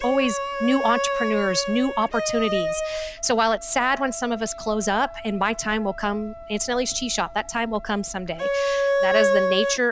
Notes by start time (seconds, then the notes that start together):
0.00 C#5
2.11 D#5
3.16 E5
8.38 C#5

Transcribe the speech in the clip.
always new entrepreneurs, new opportunities. So, while it's sad when some of us close up, and my time will come, Antonelli's Cheese Shop, that time will come someday. That is the nature